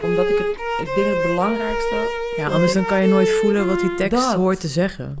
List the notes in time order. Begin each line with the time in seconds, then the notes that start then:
0.00 G#4
0.58 A#4
0.86 C5
1.39 A#4
2.48 C5
2.76 A#4
3.01 A4
3.57 F4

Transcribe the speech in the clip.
Omdat ik het, ik denk het belangrijkste. ja, anders ik, dan kan je nooit voelen wat die tekst Dat. hoort te zeggen.